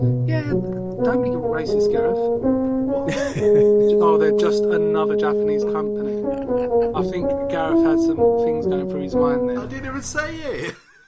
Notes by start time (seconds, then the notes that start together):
0.00 B2
0.50 F#3
0.98 B3
1.42 A#3
1.67 G#3
1.93 A#3
2.42 C4
2.86 C#4
3.38 G#3
6.23 C#4
6.47 B3
6.69 A#3
6.96 F#3
7.21 C#4
7.69 E4
8.18 A#3
8.63 F#3
9.12 B3